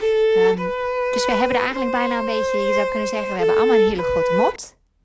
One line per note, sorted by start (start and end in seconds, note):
0.00 0.57 A4
0.57 1.70 B4
1.72 3.38 C5
3.38 3.94 A4
3.97 4.54 B4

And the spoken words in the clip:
Um, dus we hebben er eigenlijk bijna een beetje, je zou kunnen zeggen, we hebben allemaal een hele grote mond.